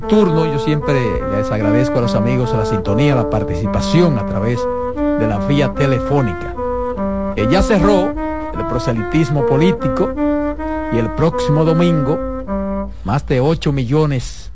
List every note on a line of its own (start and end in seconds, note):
0.01 0.80 A3
0.80 1.18 B3
1.18 1.59 C4
1.59 2.00 D4
2.01 2.41 G3
2.41 2.81 A3
2.83 3.62 D3
3.62 4.52 G3
4.52 4.93 B3
4.94 5.33 D4
5.33 5.73 G3
5.73 6.13 C4
6.15 6.54 F4
6.54 6.95 B3
6.95 7.35 G3
7.37 7.75 C4
7.75 8.15 D4
8.15 8.54 D#4
8.54 8.94 E4
8.95 9.36 F4
9.37 9.77 A#3
9.78 10.15 C4
10.15 10.55 D4
10.57 11.28 D#4
11.30 11.63 B3
11.63 12.44 C4
12.46 12.86 G3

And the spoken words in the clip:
turno, yo siempre les agradezco a los amigos la sintonía, la participación a través de la vía telefónica. Eh, ya cerró el proselitismo político y el próximo domingo más de 8 millones